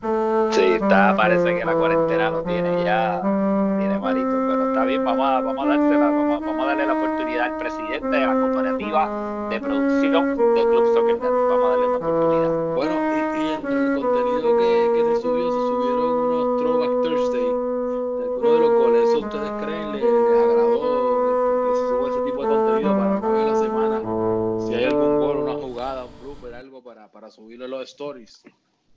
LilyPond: \new Staff \with { instrumentName = "bassoon" } { \time 4/4 \tempo 4 = 75 a4 g8 f8 e4 f4 | g4 c'2 d'4 | dis'2 c'4 gis4 | cis'4 ais4 b4 e4 |
dis'4 cis'8 b8 ais4 b4~ | b2. ais4 | gis4 ais4 b2 | a8 g8 a4 a,4 d4 | }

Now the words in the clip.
Sí, está, parece que la cuarentena lo tiene ya, tiene malito, pero está bien, vamos a, vamos a dársela, vamos, vamos a darle la oportunidad al presidente de la cooperativa de producción de Club Soccer Vamos a darle una oportunidad. Bueno, y, entre el contenido que, se subió, se subieron unos Throwback Thursday de algunos de los goles. ¿Eso ustedes creen les, agradó que, que, se suba ese tipo de contenido para una vez a la semana si hay algún gol, una jugada, un blooper, algo para, para subirle los stories.